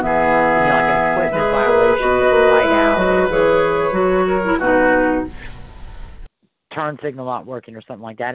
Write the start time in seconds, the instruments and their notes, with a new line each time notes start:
0.00 bassoon E3, clarinet B3, oboe G#4, flute E5
1.31 bassoon G#3, clarinet G#4, oboe B4
1.63 bassoon A#3
1.98 bassoon B3, clarinet F#4, flute D#5
2.30 bassoon A#3
2.61 bassoon G#3, clarinet E4, flute E5
2.94 bassoon F#3, clarinet F#4, flute D#5
3.28 bassoon E3, clarinet G#4, flute C#5
3.91 bassoon F#3, clarinet F#4
4.27 oboe A#4
4.45 clarinet E4
4.58 bassoon B2, clarinet D#4, oboe F#4, flute B4